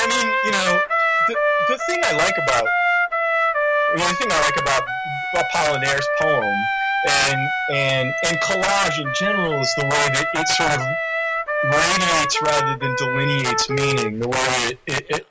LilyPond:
\new Staff \with { instrumentName = "trumpet" } { \time 4/4 \tempo 4 = 136 c''4. d''8 e''4 d''4 | e''2 f''4 e''4 | d''4 cis''2 fis''4~ | fis''4. d''4 g''4.~ |
g''8 fis''4 e''2~ e''8~ | e''8 d''4 e''2 fis''8~ | fis''8 e''4. d''4 cis''4 | a'4 b'4. a'8 gis'4 | }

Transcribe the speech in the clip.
I mean, you know, the the thing I like about, I mean, the thing I like about Apollinaire's poem and and and collage in general is the way that it sort of radiates rather than delineates meaning. The way it it, it,